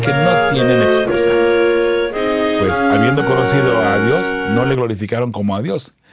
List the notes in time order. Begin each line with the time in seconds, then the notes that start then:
0.00 A#3 A#4 C#5 F5
0.28 G#4
0.55 F#4 C5 D#5
0.80 A3
1.04 A#3 F4 A#4 C#5
2.10 C4 D#4 G#4 D#5
2.66 C#4 F5
3.16 F#3 A#4 F#5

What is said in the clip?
que no tienen excusa. Pues habiendo conocido a Dios, no le glorificaron como a Dios,